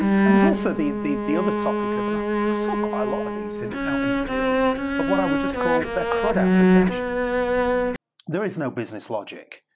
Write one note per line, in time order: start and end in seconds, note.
0.00 0.52 G3
0.52 3.71 G#3
3.73 4.26 C#4
4.26 4.76 C4
4.76 5.54 C#4
5.54 5.80 B3
5.83 6.34 A#3
6.34 6.87 F#3
6.88 7.94 B3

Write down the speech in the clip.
And there's also the, the the other topic of, and I, I saw quite a lot of these in, out in the field of what I would just call their crud applications. There is no business logic.